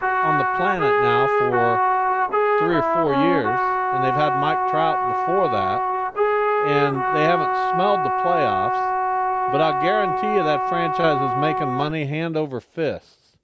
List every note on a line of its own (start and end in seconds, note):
0.01 0.78 F#4
0.78 1.52 G#4
1.52 2.29 F#4
2.32 2.70 G#4
2.71 3.06 E4
3.06 3.44 C#4
3.44 6.13 F#4
6.16 6.93 G#4
6.93 11.91 F#4